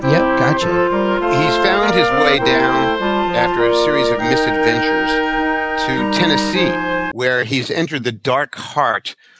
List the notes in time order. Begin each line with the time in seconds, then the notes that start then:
0.00 C3 E4 G4 C5
0.60 F3 F4 A4
0.90 G3 A#4
1.19 A3 C5 F5
1.79 A#3 A#4 D5
2.09 C4
2.36 A#3 E4 C5 G5
2.72 A3
2.99 G3 F4 A5
3.26 F3
3.56 A#3 A#4 D5
4.16 D#3 D#4 G5
5.37 D#4
5.94 G3 A#5
6.54 F3 C5 G#5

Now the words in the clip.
Yep. Gotcha. He's found his way down after a series of misadventures to Tennessee, where he's entered the dark heart